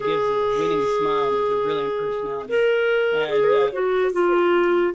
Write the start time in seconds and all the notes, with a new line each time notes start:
0.00 G#4
2.48 A#4
3.28 G#4
3.72 F#4
4.11 F4